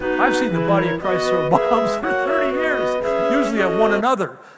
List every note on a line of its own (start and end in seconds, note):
0.00 0.47 B3
0.00 0.50 D#4
0.00 0.49 F#4
0.00 0.73 B4
0.49 0.99 E3
0.49 1.01 E4
0.49 0.76 G#4
0.75 1.01 A#4
0.75 1.01 C#5
1.00 1.51 B3
1.00 1.51 F#4
1.00 2.01 B4
1.00 1.51 D#5
1.51 1.77 A#3
1.51 2.02 G#4
1.51 2.02 E5
1.77 2.03 G#3
2.01 2.50 A#3
2.01 2.99 F#4
2.01 2.50 C#5
2.01 2.27 F#5
2.27 2.52 E5
2.50 3.00 B3
2.50 3.51 B4
2.50 3.02 D#5
2.99 3.81 C#4
2.99 3.50 G#4
2.99 3.53 E5
3.54 4.01 F#4
3.54 4.01 A4
3.54 4.01 D#5
3.82 4.01 C4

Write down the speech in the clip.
I've seen the body of Christ throw bombs for 30 years, usually at one another.